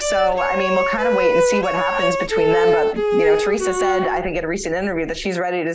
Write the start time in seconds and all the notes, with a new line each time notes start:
0.00 D5
0.37 C#5
0.98 B4
1.62 C#5
2.29 A4
2.95 G#4
3.59 F#4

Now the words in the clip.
So I mean, we'll kind of wait and see what happens between them. But you know, Teresa said I think in a recent interview that she's ready to